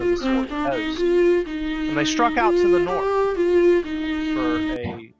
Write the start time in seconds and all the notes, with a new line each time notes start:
0.00 F4
0.21 C4
0.50 D4
0.71 D#4
0.97 F4
1.46 D#4
2.39 F4
2.88 G4
3.35 F4
3.84 D#4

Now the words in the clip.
of the Sword Coast. And they struck out to the north uh, for a